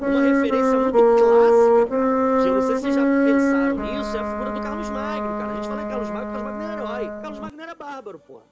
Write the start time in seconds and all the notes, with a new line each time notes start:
0.00 C#4
0.49 C4
0.92 A#3
1.89 C4
2.81 C#4
3.76 G#3